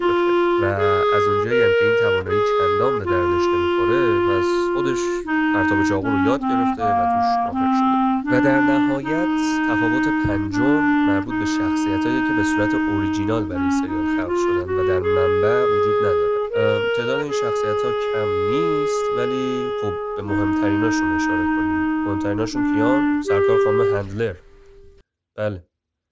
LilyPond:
\new Staff \with { instrumentName = "clarinet" } { \time 4/4 \tempo 4 = 80 f'4 gis'4 ais'4 gis'4 | f'2. dis'4 | cis'8 c'8 ais4 c'4 d'4 | dis'2 d'4 dis'4~ |
dis'2 cis'8 dis'8 f'8 fis'8 | gis'2 ais'4 gis'4~ | gis'2. dis'4~ | dis'2 d'4 g'4 | }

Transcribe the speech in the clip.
داره. و از اونجایی هم که این توانایی چندان به دردش نمی‌خوره پس خودش پرتاب چاقو رو یاد گرفته و توش ماهر شده. و در نهایت تفاوت پنجم مربوط به شخصیت که به صورت اوریجینال برای سریال خلق شدن و در منبع وجود ندارن. تعداد این شخصیت ها کم نیست ولی خب به مهمتریناشون اشاره کنیم. مهمتریناشون کیان؟ سرکار خانم هندلر. بله.